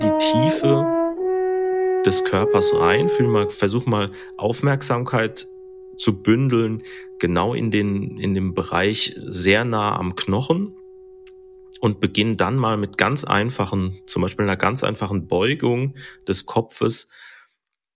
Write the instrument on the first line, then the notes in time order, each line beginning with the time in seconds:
horn
0.00 D#4
0.60 E4
1.16 F#4
2.36 G#4
3.53 F#4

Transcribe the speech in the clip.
die Tiefe des Körpers rein, fühl mal, versuch mal Aufmerksamkeit zu bündeln, genau in den, in dem Bereich sehr nah am Knochen und beginn dann mal mit ganz einfachen, zum Beispiel einer ganz einfachen Beugung des Kopfes